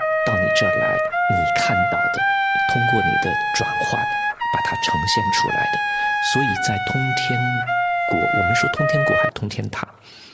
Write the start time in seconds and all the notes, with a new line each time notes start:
0.00 D#5
1.11 F5
2.16 G5
3.24 G#5
4.39 A#5
5.48 G#5
6.56 F#5
7.66 F5
8.76 D#5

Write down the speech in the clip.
到你这儿来，你看到的，通过你的转换，把它呈现出来的。所以在通天国，我们说通天国还是通天塔？